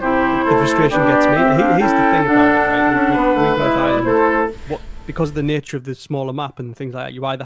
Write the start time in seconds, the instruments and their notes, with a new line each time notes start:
0.00 bassoon C3, clarinet E4, oboe G4, flute C5
0.45 bassoon A3, oboe A4
0.89 bassoon B3, clarinet D4, oboe G4, flute D5
1.35 clarinet C4, bassoon C4, flute E5
1.57 clarinet D4, flute F5
1.78 bassoon C#4, clarinet E4, oboe A4, flute G5
2.25 clarinet D4, bassoon D4, flute F#5
2.93 bassoon C#4
3.12 bassoon B3, oboe B4
3.34 bassoon A3
3.57 bassoon G#3, clarinet E4, flute E5
3.81 flute D5
4.03 bassoon A3, oboe A4, flute C5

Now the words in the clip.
the frustration gets me. He, here's the thing about it, right? I mean, with Rebirth Island, what because of the nature of the smaller map and things like that, you either